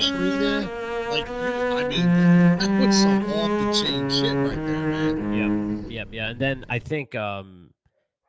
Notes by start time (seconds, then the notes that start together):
0.00 C#4
0.62 A#3
1.26 B3
1.96 F3
2.58 G3
3.21 G#3
3.88 C#3
4.53 D#3
5.18 G#2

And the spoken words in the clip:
Trina. Like you, I mean, that, that was some off the chain shit right there, man. Yep. Yep. Yeah. And then I think um w- w-